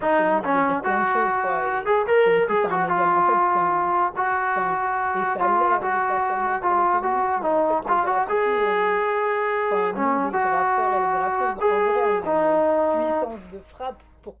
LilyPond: \new Staff \with { instrumentName = "trombone" } { \time 4/4 \tempo 4 = 145 dis'4 cis'4 fis'2~ | fis'8 gis'8 ais'4 gis'8 fis'8 f'4~ | f'2 fis'2~ | fis'4 f'4 fis'2 |
f'4 fis'4 dis'4 f'8 fis'8 | gis'1 | cis'4 fis'2. | gis'4. dis'2~ dis'8 | }